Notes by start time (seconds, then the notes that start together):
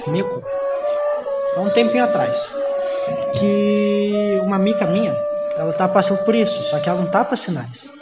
0.00 B4
0.42 C#5
0.81 D5
1.23 C#5
1.63 D5
2.50 C#5
4.10 D#5
4.55 D5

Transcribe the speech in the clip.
comigo há um tempinho atrás que uma amiga minha ela tá passando por isso só que ela não tava sinais